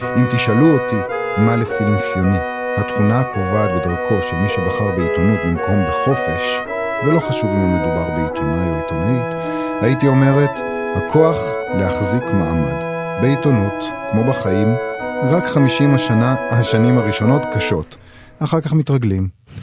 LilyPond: <<
  \new Staff \with { instrumentName = "trumpet" } { \time 4/4 \tempo 4 = 108 dis''2 f''4 fis''4 | dis''2 cis''4 dis''4~ | dis''4 e''4 cis''4 dis''4 | e''4 fis''2 gis''4~ |
gis''2 a''4 gis''4 | fis''2 gis''2~ | gis''2 fis''2 | gis''2 fis''2 | }
  \new Staff \with { instrumentName = "horn" } { \time 4/4 b'2. cis''4 | b'2 cis''4 b'4~ | b'2 cis''4. b'8 | ais'8 gis'8 fis'4 b'2~ |
b'2 cis''4 gis'4 | cis''4 b'2.~ | b'4 cis''2 b'4~ | b'4 cis''2 b'8 a'8 | }
  \new Staff \with { instrumentName = "trombone" } { \time 4/4 fis'2 gis'4 fis'4~ | fis'1~ | fis'4 gis'4 fis'2 | e'4 dis'2 e'4~ |
e'1~ | e'4 dis'4 e'2~ | e'2. dis'4 | e'2. dis'4 | }
  \new Staff \with { instrumentName = "tuba" } { \time 4/4 b,4 b4 ais8 gis8 ais4 | b2 ais4 b4 | ais4 gis4 ais4 b4 | cis'4 dis'4 b4 e'4 |
e4 dis'4 cis'4 b4 | a4 b4 e2 | e'8 dis'8 cis'8 b8 a4 b4 | e'8 dis'8 cis'8 b8 a4 b4 | }
>>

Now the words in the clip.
אם תשאלו אותי מה לפי ניסיוני התכונה הקובעת בדרכו של מי שבחר בעיתונות במקום בחופש, ולא חשוב אם מדובר בעיתונאי או עיתונאית, הייתי אומרת, הכוח להחזיק מעמד. בעיתונות, כמו בחיים, רק 50 השנה, השנים הראשונות קשות, אחר כך מתרגלים.